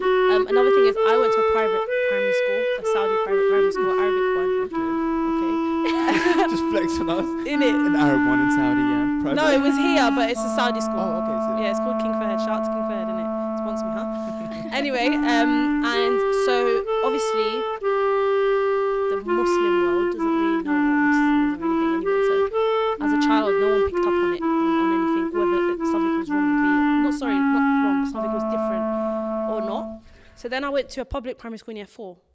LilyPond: \new Staff \with { instrumentName = "clarinet" } { \time 4/4 \tempo 4 = 64 fis'8 g'8 a'4 b'4 a'8 g'8 | fis'4 e'2. | d'2 cis'4 a4~ | a1 |
d'4 g'4 a'4 g'4~ | g'8 f'4 e'8 d'4 e'8 g'8 | a'8 d'8 g'8 f'8 e'4 f'8 e'8 | d'4 cis'4 a2 | }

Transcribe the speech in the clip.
Um, another thing is, I went to a private primary school, a Saudi private primary school, Arabic one. okay, Okay. just flex on us. In it. An Arab one in Saudi, yeah. Private. No, it was here, but it's a Saudi school. Oh, okay. So Yeah, it's called King Fahd. Shout out to King Fahd, innit? Sponsor me, huh? anyway, um, and so obviously the Muslim world doesn't really know what autism is or anything anyway. So as a child, no one picked up on it, on, on anything, whether it, something was wrong with me. Not sorry, not wrong, something was different or not. So then I went to a public primary school in year four.